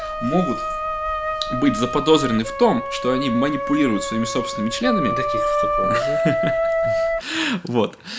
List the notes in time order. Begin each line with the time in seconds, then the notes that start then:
0.00 D#5
2.42 C#5
4.82 D5
6.00 E5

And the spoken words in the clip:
могут быть заподозрены в том, что они манипулируют своими собственными членами. Таких в каком же? Вот.